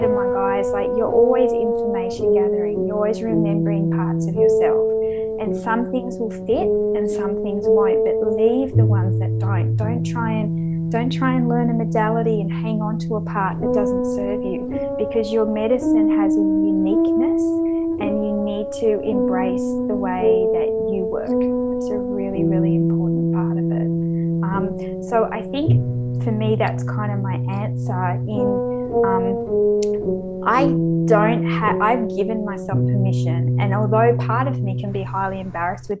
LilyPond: \new Staff \with { instrumentName = "tuba" } { \time 4/4 \tempo 4 = 55 b4 ais4 gis8 fis8 e4 | a4 fis4 gis4 a4 | a,4 e2.~ | e8 b4 cis'4 dis'4 e'8~ |
e'8 cis'4 b4 a4 b8~ | b8 e2 fis4 b,8~ | b,2 b8 ais8 gis8 fis8 | e4 fis4 b,2 | }